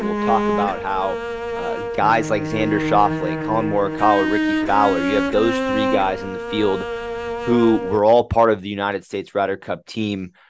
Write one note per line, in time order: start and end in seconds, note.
0.00 0.67 G#3
0.71 2.02 A#3
2.02 3.98 D#3
3.98 4.65 D#4
4.69 5.33 C#4
5.33 5.99 C4
6.02 7.99 A#3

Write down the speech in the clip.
We'll talk about how uh, guys like Xander Schauffele, Collin Morikawa, Rickie Fowler, you have those three guys in the field who were all part of the United States Ryder Cup team.